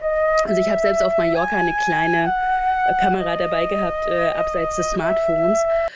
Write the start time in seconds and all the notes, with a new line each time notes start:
0.00 D#5
0.46 E5
1.34 G#5
2.25 F#5
3.17 D#5
5.00 E5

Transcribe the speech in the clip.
Also ich habe selbst auf Mallorca eine kleine äh, Kamera dabei gehabt, äh, abseits des Smartphones.